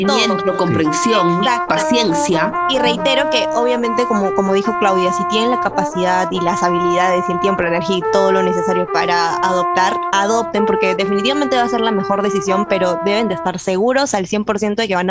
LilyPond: \new Staff \with { instrumentName = "trombone" } { \time 4/4 \tempo 4 = 142 g'2 f'2 | dis'4 d'8 dis'8 f'8 d'8 dis'4~ | dis'4 f'4 g'4 f'4~ | f'4. d'8 e'4 f'4~ |
f'2 e'4 a'4~ | a'4 g'4 f'2 | e'4 a'4 g'2~ | g'4. f'8 e'2 | }